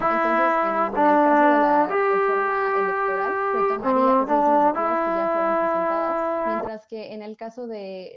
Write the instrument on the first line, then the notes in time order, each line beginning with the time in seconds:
trombone
0.00 E4
0.95 D4
1.89 G4
3.82 C4
4.27 D4
4.74 E4